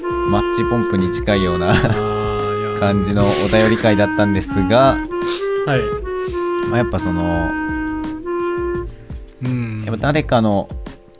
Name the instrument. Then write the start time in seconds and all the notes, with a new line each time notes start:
clarinet
0.00 F4
1.25 F#4
1.90 G#4
3.15 F#4
3.48 F4
3.79 D#4
4.43 C#4
4.74 D#4
5.08 F4
5.37 G4
5.68 G#4
6.01 F#4
6.29 F4
6.96 D#4
8.22 F4